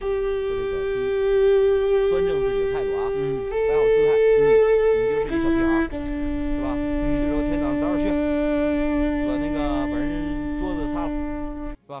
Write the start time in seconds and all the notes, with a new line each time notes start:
0.01 G4
3.51 A4
5.29 E4
5.90 D4